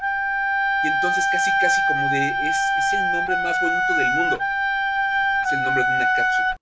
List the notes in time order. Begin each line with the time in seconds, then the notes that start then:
0.00 G5
3.27 F#5
4.38 G5
5.44 F#5